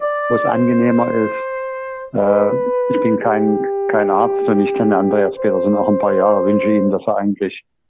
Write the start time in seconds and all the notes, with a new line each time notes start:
0.00 D5
0.52 C5
2.16 B4
3.20 G4
5.35 C5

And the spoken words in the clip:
wo es angenehmer ist. Äh, ich bin kein, kein Arzt und ich kenne Andreas Petersen auch ein paar Jahre, wünsche ihm, dass er eigentlich